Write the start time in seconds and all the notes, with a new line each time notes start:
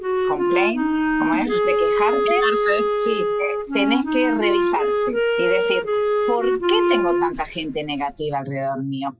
0.00 F#4
0.36 F4
0.73 D#4
1.46 G#4
3.67 C#4
4.03 D#4
4.39 F4
4.75 G#4
5.12 A#4
5.84 G#4
6.38 F#4
6.60 F4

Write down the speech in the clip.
complain, ¿cómo es? De quejarte, sí. Eh, tenés que revisarte y decir, ¿por qué tengo tanta gente negativa alrededor mío?